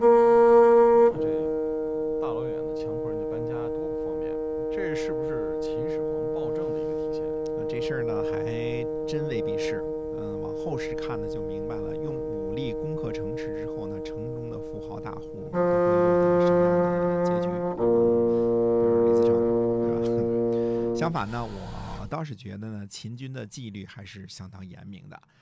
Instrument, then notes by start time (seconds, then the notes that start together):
bassoon
0.00 A#3
1.12 D#3
15.52 F3
17.77 A#2